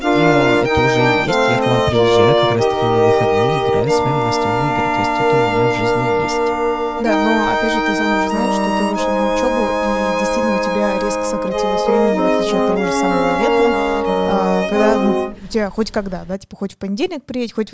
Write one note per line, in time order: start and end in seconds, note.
0.00 0.65 D4
0.00 0.64 F4
0.00 1.26 A#4
0.00 0.64 F5
0.64 0.95 D#4
0.64 1.26 D#4
0.64 1.27 G5
0.95 1.27 D4
1.26 1.90 A3
1.26 1.92 C4
1.26 1.90 C5
1.26 1.59 F5
1.61 1.93 D#5
1.92 2.56 A#3
1.92 2.55 F4
1.92 8.95 A#4
1.92 2.57 D5
2.55 3.85 D#3
2.55 3.83 G4
2.55 3.85 D#5
3.83 7.03 A#3
3.83 7.02 D4
3.83 7.04 F5
7.03 11.50 D#4
7.03 8.31 D#4
7.03 8.29 G5
8.29 8.95 G3
8.29 8.93 A#5
8.95 11.82 G#3
8.95 12.14 C5
8.95 11.50 G#5
11.50 12.10 G#4
11.50 12.76 D#5
11.84 12.15 A#3
12.10 12.45 C4
12.10 12.41 D#4
12.10 13.40 G#4
12.45 12.77 G#3
12.45 12.79 C4
12.76 13.08 C#4
12.76 14.69 C#4
12.76 14.03 F5
13.08 13.39 C4
13.39 13.71 A#3
13.39 14.68 A#4
13.72 14.03 G#3
14.04 14.69 F#3
14.04 15.32 D#5
14.68 15.33 G#3
14.68 15.32 C4
14.68 14.99 G#4
14.99 15.31 F#4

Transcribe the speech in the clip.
Но это уже есть. Я к вам приезжаю как раз-таки на выходные, играю с вами настольные игры. То есть это у меня в жизни есть. Да, но опять же, ты сам уже знаешь, что ты вышел на учебу, и действительно у тебя резко сократилось времени, в отличие от того же самого лета, а, когда, ну, у тебя хоть когда, да, типа хоть в понедельник приедь, хоть в